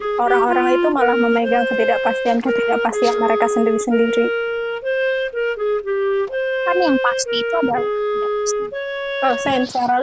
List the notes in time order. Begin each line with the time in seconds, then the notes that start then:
0.00 G#4
0.24 G4
0.47 F4
0.96 A#4
1.42 C5
2.44 A#4
2.90 G#4
3.88 A#4
4.82 C5
5.32 A#4
5.56 G#4
5.83 G4
6.29 C5
7.25 A#4
7.73 G#4
8.71 C#5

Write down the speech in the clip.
orang-orang itu malah memegang ketidakpastian-ketidakpastian mereka sendiri-sendiri. Kan yang pasti itu adalah tidak pasti. Oh, Sen, suara